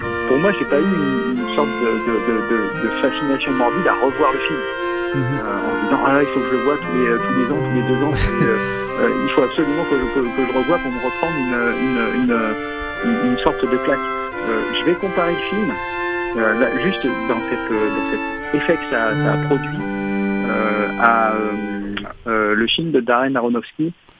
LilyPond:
<<
  \new Staff \with { instrumentName = "oboe" } { \time 4/4 \tempo 4 = 88 d''4 dis''4 f''4 d''4 | dis''4 d''4 c''2 | ais'4 dis''4 d''4 c''4 | d''4 dis''4 f''4 g''4 |
a''4 g''4 f''2 | e''4 f''4 g''4 a''4 | g''2 a''4 fis''4~ | fis''4 g''2. | }
  \new Staff \with { instrumentName = "trumpet" } { \time 4/4 ais'2 c''4. ais'8~ | ais'8 a'8 ais'2~ ais'8 a'8 | f'4 c''4. b'8 g'4 | b'4 c''4 ais'4 c''4~ |
c''2 d''2 | c''4 b'4 c''2 | d''4 c''8 ais'8 a'2~ | a'4 b'2. | }
  \new Staff \with { instrumentName = "clarinet" } { \time 4/4 f'4 g'4 f'2 | dis'4 f'4 g'4 f'8. dis'16 | d'4 g'4 gis'8 g'16 f'16 dis'4 | g'2 f'4 c'4 |
f'4 g'4 a'4 g'4~ | g'4 f'4 g'4 f'4~ | f'4 e'2 d'4~ | d'1 | }
  \new Staff \with { instrumentName = "double bass" } { \time 4/4 ais4 g4 a4 ais4 | c'4 d'4 e'4 f'4 | ais4 c'4 f8 g8 c4 | g4 c'4 d'4 e'4 |
f'4 e'4 d'4 b4 | c'4 d'4 e'4 f'4 | ais4 c'4 cis'4 d'4 | d4 g2. | }
>>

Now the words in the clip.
pour moi, j'ai pas eu une, une sorte de, de, de, de, de fascination morbide à revoir le film. Mhm. Euh, en se disant ah il faut que je le vois tous les tous les ans tous les deux ans. Et, euh, il faut absolument que je, que, que je revoie pour me reprendre une une, une, une, sorte de claque. Je vais comparer le film. Là, juste dans cette dans cet effet que ça, ça a produit à le film de Darren Aronofsky